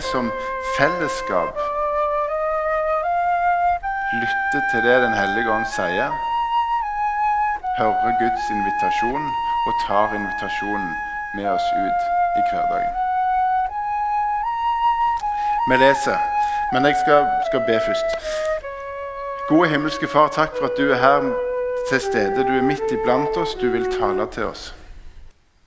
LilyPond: \new Staff \with { instrumentName = "flute" } { \time 4/4 \tempo 4 = 79 c''2 d''4 dis''4 | f''4 g''2~ g''8 gis''8 | ais''4 gis''4 fis''4 gis''4 | ais''4 gis''2 f''4~ |
f''4 fis''4 gis''4 ais''4 | gis''8 ais''8 gis''4 fis''4 e''4 | dis''8 cis''2~ cis''8 b'4~ | b'4 g'4 a'4 fis'4 | }